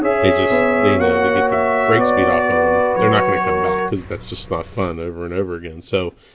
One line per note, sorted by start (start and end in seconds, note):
0.00 0.49 C#4
0.00 0.99 G#4
0.00 2.48 C#5
0.00 1.00 E5
0.50 0.98 B3
0.98 1.96 A#3
0.98 3.95 F#4
0.98 1.49 F#5
1.51 1.99 E5
1.96 2.94 B3
1.96 2.95 D5
2.48 3.44 B4
2.95 3.94 F#3
2.95 3.94 C#5
3.44 3.93 A#4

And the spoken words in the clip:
they just they you know they get the brakes beat off of them they're not going to come back because that's just not fun over and over again so